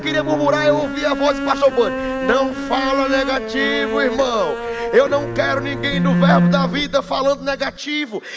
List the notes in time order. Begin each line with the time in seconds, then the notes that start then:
0.00 C#3
0.83 C#4
1.69 C4
2.52 C#4
3.34 A3
4.20 A#3
5.09 A#2
5.91 F3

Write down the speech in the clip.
queria murmurar, eu ouvia a voz do pastor Buddy. Não fala negativo, irmão. Eu não quero ninguém do verbo da vida falando negativo.